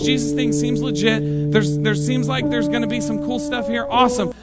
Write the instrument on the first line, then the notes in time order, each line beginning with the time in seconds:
tuba
0.00 D3
2.40 D4
3.53 C#4
3.94 B3